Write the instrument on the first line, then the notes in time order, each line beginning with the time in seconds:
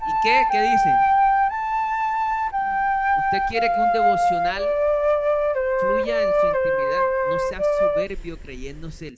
flute
0.00 A5
0.49 G5
1.49 A5
2.51 G5
3.53 F5
4.54 D5
5.54 C5
6.05 D5
6.53 C5
7.57 D5